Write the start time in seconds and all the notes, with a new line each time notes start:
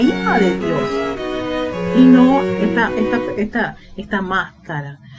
0.00 F#3 C#4 A#4 F#5
0.59 G#3 B3 G#4 E5
0.87 A#3 C#4
1.15 B3 D#4 F#4 D#5
1.44 B4
1.71 F3 G#4 C#5
2.27 F#3 F#4 A#4
2.57 E4
2.84 B2 D#4 F#4 B4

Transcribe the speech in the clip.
hija de Dios y no esta esta esta esta máscara